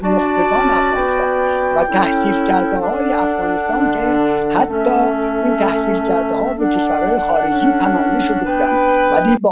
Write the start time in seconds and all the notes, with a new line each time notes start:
0.00 D4 F#4 D5 A5
0.49 C#4
0.94 B3 G5
1.87 C#4 E4 A4
2.79 D4 F#5
3.77 D3
4.67 A3 C#4 E5
6.57 D4 F#5
7.50 C#4
8.44 B3 B4 G5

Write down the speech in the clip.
نخبگان افغانستان و تحصیل کرده های افغانستان که حتی این تحصیل کرده ها به کشورهای خارجی پناهنده شده بودند ولی با